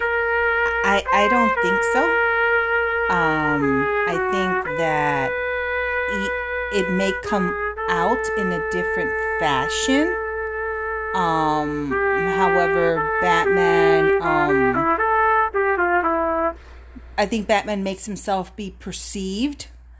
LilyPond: \new Staff \with { instrumentName = "trumpet" } { \time 4/4 \tempo 4 = 116 ais'2 c''4 ais'4~ | ais'2. gis'4 | fis'4 b'2.~ | b'2 gis'4 a'4~ |
a'1~ | a'2. g'4~ | g'4 a'4 g'4. f'8 | g'8 e'8 a'4 g'8 f'8 e'4 | }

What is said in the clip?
I I don't think so. Um, I think that it, it may come out in a different fashion. Um, however, Batman, um, I think Batman makes himself be perceived